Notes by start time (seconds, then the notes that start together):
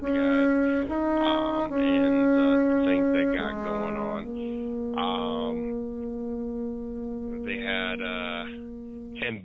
0.00 C#4
0.88 D#4
1.69 C#4
3.38 G#3
4.21 A#3